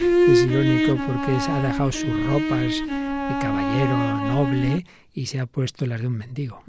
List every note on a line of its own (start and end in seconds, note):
0.00 0.48 F4
0.49 0.95 D#4
0.95 1.90 C#4
1.94 2.88 D#4
2.88 4.78 C#4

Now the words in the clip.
es irónico porque ha dejado sus ropas de caballero noble y se ha puesto las de un mendigo.